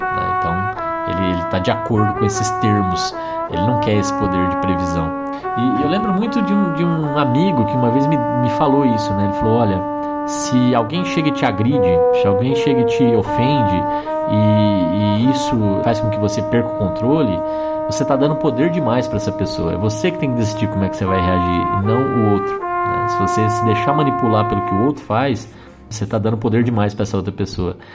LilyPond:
\new Staff \with { instrumentName = "trombone" } { \time 4/4 \tempo 4 = 77 fis'4 e'4. fis'16 g'16 fis'4 | e'8 d'8 cis'2 fis'4 | cis'4 d'2.~ | d'2 cis'4 b4 |
ais4 d'4 dis'4. d'8 | dis'1~ | dis'2. f'4 | g'4 f'2. | }